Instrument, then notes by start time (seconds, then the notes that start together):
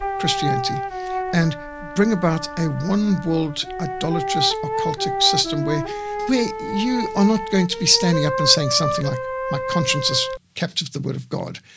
flute
0.00 G4
0.89 F#4
1.38 D4
3.62 F#4
4.09 G4
4.50 A4
4.97 G4
5.44 E4
5.84 G#4
6.33 A4
7.70 A#4
8.11 C5
8.56 D5
9.02 C5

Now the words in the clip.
Christianity, and bring about a one world idolatrous occultic system where where you are not going to be standing up and saying something like my conscience is captive the word of God.